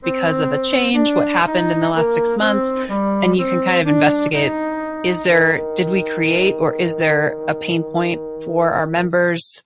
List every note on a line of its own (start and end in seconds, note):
0.02 0.93 C4
0.93 1.41 D4
1.46 1.94 D#4
1.94 2.38 A#3
2.38 2.86 C4
2.88 3.36 G3
3.37 3.84 C4
3.84 4.32 D4
4.32 5.28 D#4
5.28 9.11 D#3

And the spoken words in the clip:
because of a change what happened in the last six months and you can kind of investigate is there did we create or is there a pain point for our members